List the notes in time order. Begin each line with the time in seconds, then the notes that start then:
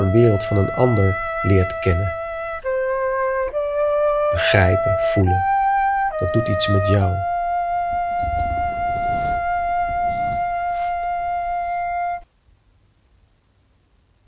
0.00 E5
2.63 C5
3.52 D5
4.35 E5
5.25 G5
6.10 D#5
6.99 F5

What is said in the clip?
een wereld van een ander leert kennen. Begrijpen, voelen, dat doet iets met jou.